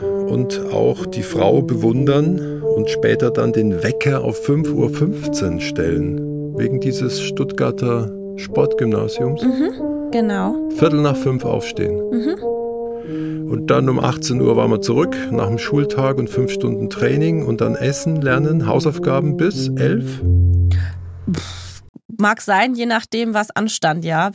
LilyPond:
\new Staff \with { instrumentName = "tuba" } { \time 4/4 \tempo 4 = 92 g4. fis8 e4 d4 | a2. d4 | d'4 d4 g2~ | g4 a4 ais8 c'8 d'8 ais8 |
dis'8 d'8 c'8 ais8 gis4 ais4 | dis2 g4 c'8 ais8 | gis4 g4 gis4 cis'4 | e4 f4 c4 f,4 | }